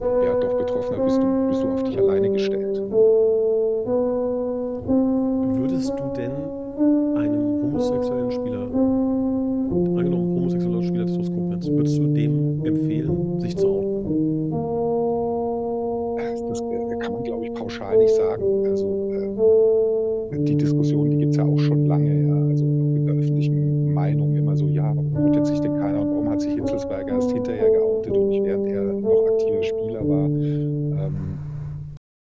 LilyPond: \new Staff \with { instrumentName = "tuba" } { \time 4/4 \tempo 4 = 62 b4 c'4 g4 a4 | b4 c'4 cis'4 d'4 | b4 c'4 f2 | d4 dis8 f8 g8 dis8 ais4~ |
ais2~ ais8 a8 g4 | a4 d2.~ | d2 d'4. cis'8 | b8 a8 g4 a4 d4 | }